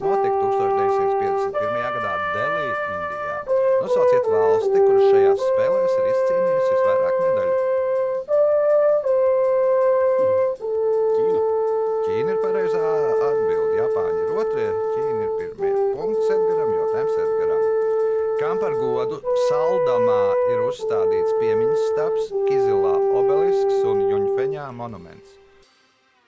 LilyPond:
\new Staff \with { instrumentName = "horn" } { \time 4/4 \tempo 4 = 78 g'2 d''2~ | d''8 c''8 b'8 a'8 g'4 c''4~ | c''2~ c''8. d''4 c''16~ | c''4.~ c''16 a'2~ a'16~ |
a'1~ | a'16 g'8 a'2.~ a'16~ | a'4 b'2 a'4~ | a'4 g'2. | }